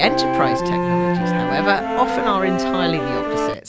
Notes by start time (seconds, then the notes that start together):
0.00 C3 E4 C5 G5
0.57 F3 F4 A5
1.15 D4 B4 G5
1.49 G3
1.74 A3 C4 A4 F5
2.06 B3
2.34 C4 G4 E5
2.94 B3 D4 D5
3.25 A3 A4